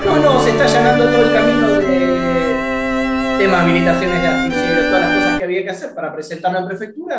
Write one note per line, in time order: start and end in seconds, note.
0.00 0.93 D3
0.00 0.92 A3
0.00 0.93 F#4
0.00 1.79 D5
0.93 1.84 B3
0.93 1.82 D4
0.93 5.40 G4
1.80 4.51 C4
1.80 4.49 C4
1.80 4.04 E5
4.07 4.49 F5
4.49 5.38 B3
4.49 5.40 D4
4.49 5.39 G5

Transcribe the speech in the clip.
no, no, se está allanando todo el camino de tema habilitaciones de astillero, todas las cosas que había que hacer para presentarlo en prefectura,